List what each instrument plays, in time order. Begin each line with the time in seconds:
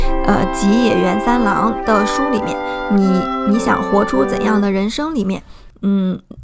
0.00 bassoon C3, saxophone E4, flute G4, oboe C5
1.27 bassoon C4
1.83 bassoon B3, saxophone D4, oboe D5
2.41 oboe F5
2.99 saxophone C4, bassoon C4, oboe E5
3.52 bassoon F#3, flute A4, oboe D5
4.10 bassoon G3, saxophone B3, flute G4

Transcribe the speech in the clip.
呃，吉野源三郎的书里面，你你想活出怎样的人生里面，嗯，